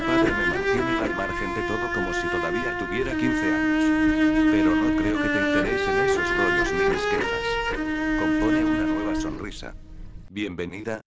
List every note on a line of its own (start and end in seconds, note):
0.00 0.26 E4
0.29 0.54 F4
0.54 0.78 G4
0.78 1.04 E4
1.07 3.10 F4
3.10 5.14 D#4
5.14 5.65 D4
5.66 6.16 G4
6.16 6.65 F4
6.65 6.91 G4
6.93 7.19 G#4
7.21 7.73 A#4
7.74 9.28 D#4